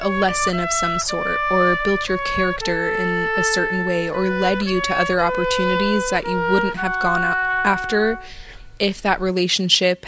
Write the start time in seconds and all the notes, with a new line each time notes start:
0.00 C#5
0.26 D5
0.51 E5
1.07 D5
2.07 C#5
2.60 A4
4.12 B4
4.65 C#5
5.17 B4
6.23 A#4
6.75 F#4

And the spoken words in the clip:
a lesson of some sort, or built your character in a certain way, or led you to other opportunities that you wouldn't have gone after if that relationship